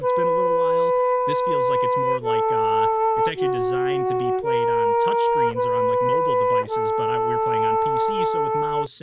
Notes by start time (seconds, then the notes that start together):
0.00 B4
2.21 A4
3.32 F#4
4.41 A#4
5.54 B4
6.66 A4